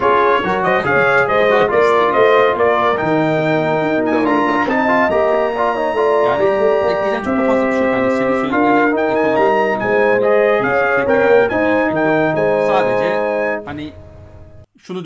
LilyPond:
<<
  \new Staff \with { instrumentName = "trumpet" } { \time 4/4 \tempo 4 = 141 cis''4. dis''8 f''4 dis''4 | d''4 dis''4 d''4 g''4~ | g''4. gis''8 ais''4 a''4 | ais''1~ |
ais''4 e''2. | f''4 g''8 gis''8 ais''4 gis''4 | dis''4 f''4 g''4 gis''4 | g''4 gis''2. | }
  \new Staff \with { instrumentName = "horn" } { \time 4/4 gis'4 ais'8 c''8 cis''4 c''4 | ais'4 c''4 ais'2~ | ais'2. dis''4~ | dis''4 d''8 cis''8 d''2~ |
d''4 c''2. | ais'2. c''4~ | c''4 cis''2 c''4 | ais'4 c''2. | }
  \new Staff \with { instrumentName = "trombone" } { \time 4/4 f'4 fis'4 gis'4. fis'8 | f'2. dis'4~ | dis'2 f'4 dis'8 f'8 | g'4 f'8 dis'8 f'4 g'4~ |
g'1 | f'4 dis'2. | gis'2 ais'4 dis'4~ | dis'1 | }
  \new Staff \with { instrumentName = "tuba" } { \time 4/4 cis'4 fis4 cis4 gis4 | ais4 a4 ais4 dis4~ | dis4 dis'4 d'4 c'4 | ais2 a4 g8 a8 |
ais8 g8 c'2. | d'4 dis'4 g4 gis4~ | gis4 cis'4 c'8 ais8 dis'4 | dis4 gis2. | }
>>